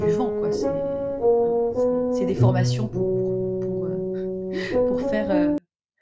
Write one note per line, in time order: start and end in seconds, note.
0.00 0.57 G#3
0.61 1.20 C#4
1.20 1.74 A#3
1.74 2.33 B3
2.38 2.93 B2
2.93 4.70 F#3
4.72 5.01 B3
5.01 5.30 C#4
5.30 5.58 D4